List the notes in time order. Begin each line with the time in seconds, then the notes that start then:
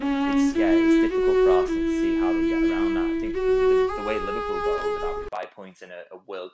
0.00 C#4
0.55 E4
1.10 F#4
1.67 E4
3.34 F#4
3.88 G#4